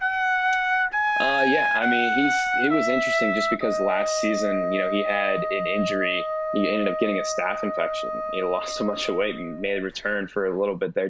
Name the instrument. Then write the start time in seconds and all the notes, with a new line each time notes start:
trumpet
0.00 F#5
0.91 G#5
1.81 F#5
2.70 E5
3.59 D#5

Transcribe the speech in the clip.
Uh, yeah, I mean, he's he was interesting just because last season, you know, he had an injury. He ended up getting a staph infection. He lost so much of weight and made a return for a little bit there